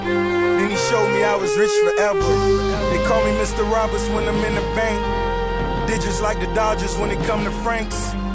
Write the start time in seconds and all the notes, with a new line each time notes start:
0.03 F4
0.69 A#4
1.40 G#4
2.11 G4
2.79 C5
3.48 A#4